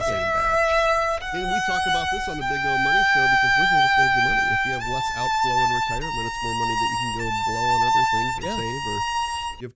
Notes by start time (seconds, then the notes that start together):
0.00 E5
1.21 F#5
2.41 G5
4.80 A5
6.01 A#5
7.19 A5
8.41 A#5